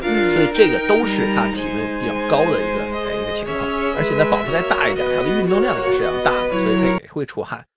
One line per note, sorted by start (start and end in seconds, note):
0.00 0.53 D4
0.00 0.51 F4
0.00 1.53 A#4
0.00 0.52 F5
0.51 2.92 D#4
0.51 1.01 D#4
0.51 1.03 G5
1.01 1.52 G3
1.01 1.54 A#5
1.54 3.46 G#3
1.54 3.45 C5
1.54 2.92 G#5
2.92 4.45 G#4
2.92 3.43 D#5
3.45 3.96 C#4
3.45 3.93 C#5
3.45 4.95 E5
3.93 4.46 G#3
3.93 4.44 B4
4.45 4.97 A#3
4.45 6.48 F#4
4.45 4.97 C#5
4.95 5.47 B3
4.95 5.48 B4
4.95 5.46 D#5
5.48 5.99 A#3
5.48 6.22 F#4
5.48 5.99 C#5
6.00 6.51 B3
6.00 6.51 D#5
6.22 6.73 B4
6.51 6.98 F#3
6.51 6.98 E4
6.51 6.98 C#5
6.77 6.98 A#4